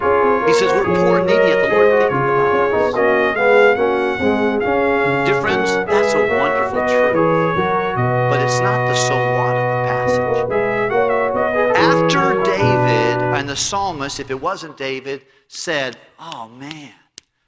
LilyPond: <<
  \new Staff \with { instrumentName = "trumpet" } { \time 4/4 \tempo 4 = 143 cis''2. dis''4~ | dis''4 cis''2 dis''4 | f''4 fis''2 f''4~ | f''4 fis''4 e''2 |
dis''4 cis''2 dis''4~ | dis''1~ | dis''4 e''4 fis''8 e''8 dis''4 | cis''2 b'2 | }
  \new Staff \with { instrumentName = "horn" } { \time 4/4 gis'4 ais'8 c''8 cis''2 | c''4 gis'2 fis'4 | gis'4 fis'4 gis'2~ | gis'4 ais'4 b'4 cis''4 |
b'2 ais'4 b'4~ | b'1~ | b'2 cis''4. b'8~ | b'4 ais'4 fis'2 | }
  \new Staff \with { instrumentName = "trombone" } { \time 4/4 f'4. fis'8 gis'4 ais'4 | gis'8 fis'8 f'4. dis'8 cis'4 | b4 cis'4 gis4 cis'4~ | cis'2 gis'4 fis'4~ |
fis'4 gis'4 fis'2~ | fis'1~ | fis'4 gis'4 fis'4. gis'16 a'16 | gis'4 fis'8 e'8 d'2 | }
  \new Staff \with { instrumentName = "tuba" } { \time 4/4 cis'8 c'8 ais4 f4 fis4 | gis4 cis4 cis'8 b8 ais4 | gis4 ais4 c'4 cis'4 | cis4 fis4 gis4 ais4 |
b4 e4 fis4 b,4~ | b,1 | b8 ais8 gis4 ais4 b4 | e4 fis4 b,2 | }
>>